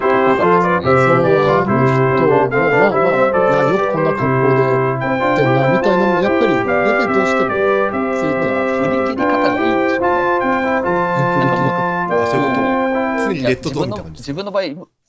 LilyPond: <<
  \new Staff \with { instrumentName = "trumpet" } { \time 4/4 \tempo 4 = 144 c''4. d''8 e''4 d''4 | c''2 f''4 e''4 | d''4. c''2~ c''8 | g''2 a''4 g''4 |
f''4 e''4 d''4 e''4~ | e''2 g''2 | a''4 g''4 a''2~ | a''4 g''2. | }
  \new Staff \with { instrumentName = "horn" } { \time 4/4 g'4 a'8 b'8 c''4 b'4 | g'2 a'8 b'8 c''4~ | c''4 b'4 g'2 | c''1 |
d''4 c''4 b'4 c''4~ | c''2 b'4 c''4~ | c''1~ | c''4 d''4 c''4. ais'8 | }
  \new Staff \with { instrumentName = "trombone" } { \time 4/4 e'4 f'4 g'4. f'8 | e'4. d'8 c'8 d'8 e'8 c'8 | a'4 g'4 e'2~ | e'8 f'8 g'8 e'8 f'4 g'4~ |
g'1~ | g'2 f'4 g'4 | f'4. e'8 f'2~ | f'2. e'4 | }
  \new Staff \with { instrumentName = "tuba" } { \time 4/4 c'4 f4 c4 g4 | c4 c'8 ais8 a4 g4 | fis4 g4 c2 | c'8 d'8 e'8 c'8 f'4 e'4 |
b4 c'4 g4 c'4~ | c'2 d'4 e'4 | f'4 c'4 f2~ | f4 ais4 c'2 | }
>>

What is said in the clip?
かっこよかったですねそう、あの人も、まあまあ、いや、よくこんな格好で来てんな、みたいなのも、やっぱり、うんやっぱりどうしてもね、ついては振り切り方がいいんでしょうね。あーね、振り切り方って？あ、そういうこと？も常にレッドトーンみたいな感じ自分の場合、